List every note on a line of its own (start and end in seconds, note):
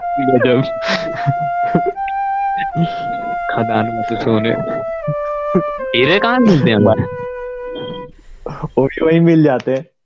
0.00 0.38 F5
0.41 1.16 E5
1.16 1.93 F5
1.94 2.71 G5
2.71 4.25 F5
4.26 5.02 E5
5.02 5.78 D5
5.78 6.55 C5
6.57 8.10 B4